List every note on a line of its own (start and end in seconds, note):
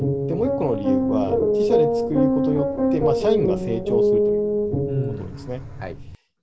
0.00 0.43 C#3
0.43 0.83 C#4
0.83 1.26 C4
1.29 1.40 A#3
1.40 1.69 G#3
1.69 2.12 A#3
2.14 2.55 C4
2.55 2.76 C#4
2.77 2.99 C4
3.01 3.20 A#3
3.20 3.41 G#3
3.43 3.85 F#3
3.85 4.71 G#3
4.72 5.15 C#3